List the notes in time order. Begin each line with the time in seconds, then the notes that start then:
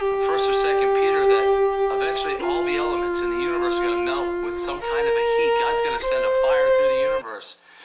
0.00 G4
2.41 F4
4.80 A#4
6.02 C5